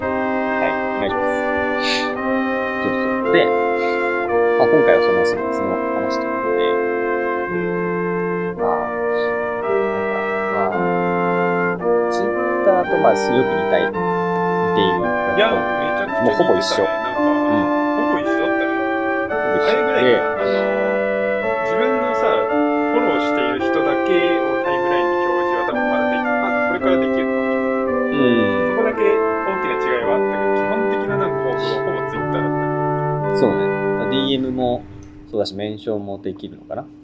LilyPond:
<<
  \new Staff \with { instrumentName = "trumpet" } { \time 4/4 \tempo 4 = 56 c''4 d''4 dis''4 f''4 | d''4 c''2. | d''4 e''4 f''4 d''4 | g''4 a''4 g''4 a''4~ |
a''4 g''4 fis''4 e''4~ | e''4 f''4 g''4 a''4 | g''8 f''8 e''4 d''4 c''4 | b'4 a'2 b'4 | }
  \new Staff \with { instrumentName = "horn" } { \time 4/4 g'2. f'4~ | f'4 e'4 f'4 a'4 | ais'2 a'4 f'4 | ais'4 a'4 d''4 e''4 |
d''4. cis''8 d''2 | cis''4 d''4 c''2 | d''4 c''4~ c''16 b'8. e'8 fis'8 | g'2 fis'4 g'4 | }
  \new Staff \with { instrumentName = "trombone" } { \time 4/4 dis'4 d'4 c'2 | ais4 c'2 f'4~ | f'4 g'4 c'4 ais8 c'8 | d'8 e'8 f'2 e'4 |
f'4 g'4 a'4 b'4 | a'2 g'4 f'4 | d'4 g'2 a'4 | d'4 e'4 d'2 | }
  \new Staff \with { instrumentName = "tuba" } { \time 4/4 c'4 b4 c'4 a4 | ais2 a4 f4 | ais4 g4 f4 ais4 | g4 f4 b4 cis'4 |
d'4 e'4 a4 g4 | a4 d'4 e'4 f'4 | b4 c'4 b4 a4 | g4 cis4 d4 g4 | }
>>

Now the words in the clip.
はい、お願いします。そうそう。で、まあ今回はそのスレッズの話ということで、うんうん。まあ、なんか、まあ、ツイッターとまあよく似たい、似ているプラいやットフォーム、めちゃくちゃもうほぼ一緒。似てたね。なんか、うん、ほぼ一緒だったね。ほぼ一緒。あれぐらいかな。あのー、自分のさ、フォローしている人だけをタイムラインに表示は多分まだでき、まだこれからできるのかもしれない。で、うんそ。こだけ大きな違いはあったけど、基本的ななんか構造はほぼツイッターだったね。そうね。DM も そうだし、メンションもできるのかな